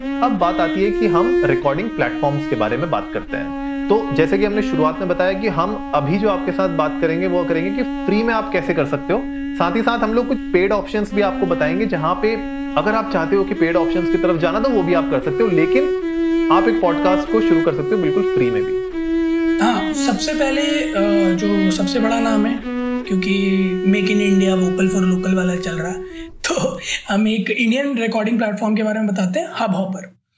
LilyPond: \new Staff \with { instrumentName = "viola" } { \time 4/4 \tempo 4 = 73 cis'8 dis'8 f'4 dis'2 | cis'4. c'8 cis'2~ | cis'1~ | cis'4. c'4 cis'4.~ |
cis'8 e'4 cis'4 fis'4 e'8~ | e'8 d'8 e'8 fis'4. e'4 | dis'16 cis'16 dis'4 e'8 dis'8 cis'4 b8 | fis'2.~ fis'8. e'16 | }